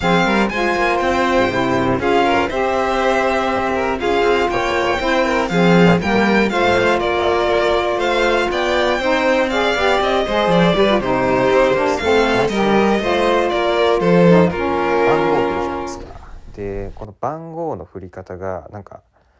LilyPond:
<<
  \new Staff \with { instrumentName = "violin" } { \time 4/4 \tempo 4 = 120 f''4 gis''4 g''2 | f''4 e''2. | f''4 g''2 f''4 | g''4 f''4 d''2 |
f''4 g''2 f''4 | dis''4 d''4 c''2 | f''4 dis''2 d''4 | c''4 ais'2. | }
  \new Staff \with { instrumentName = "violin" } { \time 4/4 gis'8 ais'8 c''2. | gis'8 ais'8 c''2~ c''8 ais'8 | gis'4 cis''4 c''8 ais'8 gis'4 | ais'4 c''4 ais'2 |
c''4 d''4 c''4 d''4~ | d''8 c''4 b'8 g'2 | a'4 ais'4 c''4 ais'4 | a'4 f'2. | }
  \new Staff \with { instrumentName = "saxophone" } { \time 4/4 c'4 f'2 e'4 | f'4 g'2. | f'2 e'4 c'4 | ais4 f'2.~ |
f'2 dis'4 gis'8 g'8~ | g'8 gis'4 g'16 f'16 dis'4. d'8 | c'4 g'4 f'2~ | f'8 dis'8 cis'2. | }
  \new Staff \with { instrumentName = "cello" } { \time 4/4 f8 g8 gis8 ais8 c'4 c4 | cis'4 c'2. | cis'8 c'8 ais4 c'4 f4 | g4 a4 ais2 |
a4 b4 c'4. b8 | c'8 gis8 f8 g8 c4 c'8 ais8 | a4 g4 a4 ais4 | f4 ais2. | }
>>